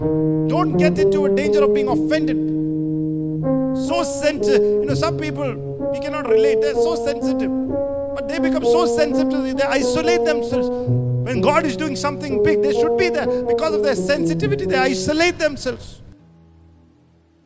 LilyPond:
\new Staff \with { instrumentName = "tuba" } { \time 4/4 \tempo 4 = 127 dis4. f8 g4 gis4 | dis2.~ dis16 c'8.~ | c'16 cis'4 gis4 cis4.~ cis16~ | cis16 cis'4 a4 ais4 c'8.~ |
c'16 cis'4. c'8 ais4 c'8.~ | c'16 cis'8 b8 ais4 b8. b,4 | fis2 gis4 ais4 | b8 ais8 gis8 fis8 e8 cis8 fis4 | }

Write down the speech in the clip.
Don't get into a danger of being offended. So sensitive. You know, some people, we cannot relate. They're so sensitive. But they become so sensitive, they isolate themselves. When God is doing something big, they should be there. Because of their sensitivity, they isolate themselves.